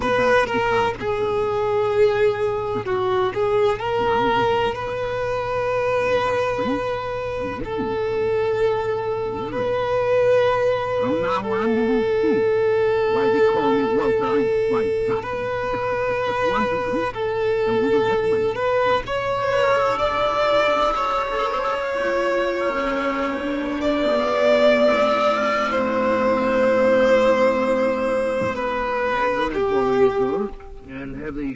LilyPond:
\new Staff \with { instrumentName = "violin" } { \time 4/4 \tempo 4 = 63 b'8 ais'8 gis'2 fis'8 gis'8 | ais'4 b'2. | a'2 b'2 | a'1 |
b'2 a'4. b'8 | cis''4 d''4 cis''2~ | cis''4 d''2 c''4~ | c''2 b'4 g'4 | }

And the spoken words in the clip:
the back of the car for turns. now we have a truck. We have aspirin, and we have uniforms. We are ready. From now on, you will see why they call me Walter Einsweit Treiben. One, two, three, and we will have money. Money, Handle that for me, Miss Gould. And have the